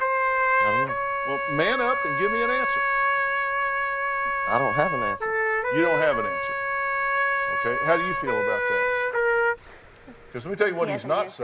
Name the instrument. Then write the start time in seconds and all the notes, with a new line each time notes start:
trumpet
0.00 C5
0.87 C#5
5.21 A4
5.63 B4
6.11 C#5
8.26 B4
9.13 A#4